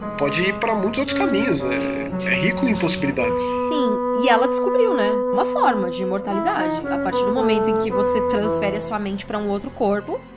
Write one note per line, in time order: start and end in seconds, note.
0.00 1.05 G#3
1.05 1.57 C#4
1.57 2.10 C#3
2.10 3.15 F#3
3.15 6.29 B3
6.29 6.55 E4
6.56 6.82 D#4
6.82 7.09 C#4
7.10 7.34 B3
7.34 7.87 A3
7.89 8.40 B3
8.40 8.93 E3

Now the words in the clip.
pode ir para muitos outros caminhos. É, é, rico em possibilidades. Sim, e ela descobriu, né? Uma forma de imortalidade. A partir do momento em que você transfere a sua mente para um outro corpo,